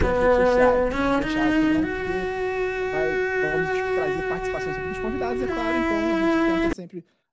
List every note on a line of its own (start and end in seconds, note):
0.02 0.92 B3
0.92 1.22 C#4
1.22 1.83 D#4
1.83 5.48 F#4
5.48 6.71 E4